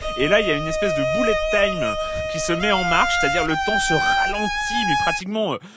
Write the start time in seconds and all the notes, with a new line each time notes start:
0.01 D#5
2.60 F5
3.49 G5
4.34 G#5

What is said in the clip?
Et là, il y a une espèce de bullet time qui se met en marche, c'est-à-dire le temps se ralentit, mais pratiquement